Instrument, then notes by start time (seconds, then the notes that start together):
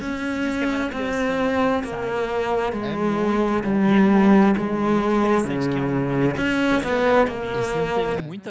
cello
0.00 C#4
0.92 C4
1.83 A#3
2.72 G#3
3.64 G3
4.57 G#3
5.44 C#3
6.36 C#4
6.83 B3
7.27 A#3